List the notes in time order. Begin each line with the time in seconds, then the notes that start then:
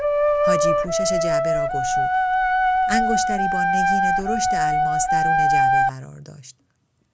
0.00 D5
0.86 E5
1.68 F#5
3.36 G5
4.23 F#5
5.07 G5